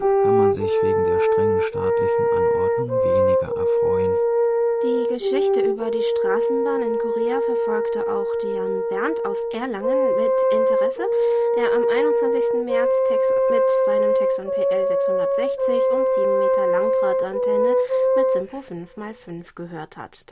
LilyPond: \new Staff \with { instrumentName = "horn" } { \time 4/4 \tempo 4 = 104 g'4 a'2 ais'4~ | ais'4 c''4 ais'2~ | ais'4 g'4 ais'2~ | ais'1~ |
ais'4 c''2 ais'4~ | ais'2 c''2~ | c''4 cis''2 c''4~ | c''2 b'4 c''4 | }